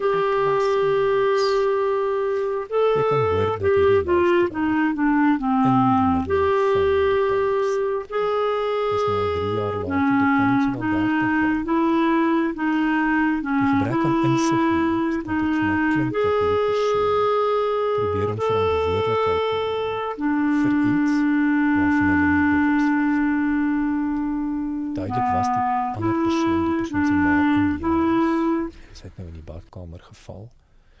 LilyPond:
\new Staff \with { instrumentName = "clarinet" } { \time 4/4 \tempo 4 = 67 g'2. a'4 | g'8 f'8 dis'8 d'8 c'4 g'4~ | g'4 gis'2 cis'4 | dis'4 e'4 dis'4 cis'8 e'8~ |
e'4 dis'4 gis'2~ | gis'8 a'2 d'4.~ | d'1 | b4 e'4 d'4 e'4 | }